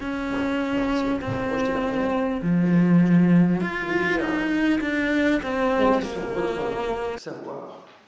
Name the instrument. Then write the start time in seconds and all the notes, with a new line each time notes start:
cello
0.00 C#4
1.21 C4
2.42 F3
3.61 F4
4.19 D#4
4.80 D4
5.42 C4
6.02 A#3